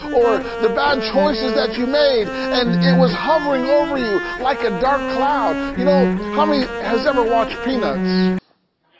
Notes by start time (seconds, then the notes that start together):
0.00 D4
0.21 C4
0.41 A#3
0.91 A3
1.13 G3
1.30 A3
1.76 A#3
2.24 C4
2.65 F3
3.11 F4
3.50 E4
3.98 F4
4.40 A#3
4.85 C4
5.29 C#4
5.76 F#3
6.17 G#3
6.64 A#3
6.84 C4
7.07 C#4
7.27 C4
7.52 A#3
7.71 G#3
7.93 F#3